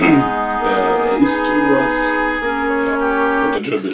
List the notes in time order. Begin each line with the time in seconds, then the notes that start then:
0.00 G#3 B3 D#4 G#4
0.59 A#3
1.19 B3 D#4 G#4
2.40 A#3 C#4 A#4
2.68 C#5
2.99 G4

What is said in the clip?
Äh, er isst irgendwas. Ja, und der Tribbles.